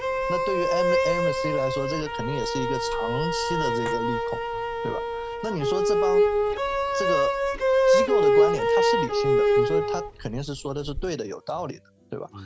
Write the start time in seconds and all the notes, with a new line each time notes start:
0.00 C5
2.05 A#4
5.58 G#4
6.56 C#5
7.59 C5
8.07 G#4
8.58 A#4
9.08 G#4